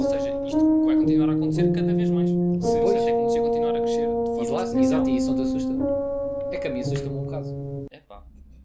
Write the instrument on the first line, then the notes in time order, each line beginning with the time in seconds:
tuba
0.00 C#4
0.52 D#4
1.02 D#3
1.56 F3
2.63 A#3
4.73 C4
5.80 C#4
6.84 C#3